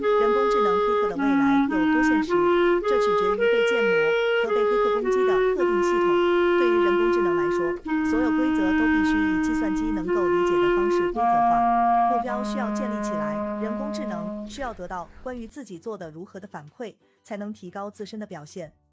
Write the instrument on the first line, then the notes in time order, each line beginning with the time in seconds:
clarinet
0.00 G#4
1.14 C#4
1.68 D#4
2.27 F4
2.81 G#4
3.37 A#4
4.46 G#4
5.02 F#4
5.56 F4
7.85 D#4
10.04 F4
11.13 A#3
12.25 G#3